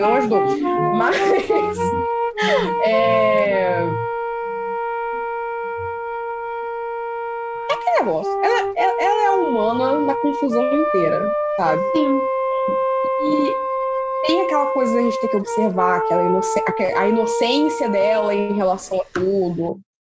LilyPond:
\new Staff \with { instrumentName = "saxophone" } { \time 4/4 \tempo 4 = 103 gis'8 g'8 f'4 g'8 gis'8 ais'4 | gis'8 ais'8 c''4 ais'2~ | ais'1~ | ais'2 g'4 ais'4~ |
ais'2 d''2 | c''1~ | c''2~ c''8 ais'8 a'4~ | a'4 ais'2. | }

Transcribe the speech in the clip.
não ajudou. Mas. É, é aquele negócio. Ela, ela é humana na confusão inteira, sabe? Sim. E tem aquela coisa da gente ter que observar aquela a inocência dela em relação a tudo.